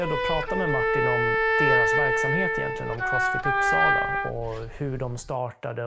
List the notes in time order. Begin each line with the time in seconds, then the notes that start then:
0.00 B4
0.47 A4
2.98 F#4
3.43 G4